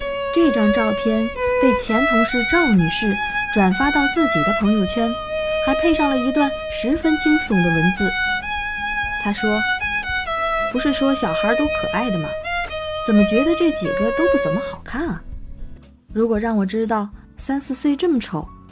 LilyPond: \new Staff \with { instrumentName = "violin" } { \time 4/4 \tempo 4 = 130 cis''2. b'4 | e''4 fis''4 gis''2 | fis''4 e''4 dis''2~ | dis''2.~ dis''16 fis''8.~ |
fis''16 gis''4 fis''4 gis''4.~ gis''16~ | gis''16 fis''4 gis''8 fis''8 e''4 dis''8.~ | dis''2. f''8 dis''8~ | dis''2 cis''2 | }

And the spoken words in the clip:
这张照片被前同事赵女士转发到自己的朋友圈，还配上了一段十分惊悚的文字。她说：“不是说小孩都可爱的吗？怎么觉得这几个都不怎么好看啊？如果让我知道三四岁这么丑，